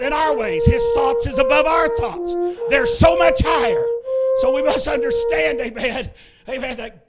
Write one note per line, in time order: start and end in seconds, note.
0.00 0.21 A#4
0.24 0.43 A4
0.43 1.28 A#4
1.30 1.70 C5
1.70 2.12 A#4
2.14 2.56 F4
2.57 3.00 A#4
3.01 3.43 C5
3.43 4.03 A#4
4.03 4.87 C5
4.87 5.73 A#4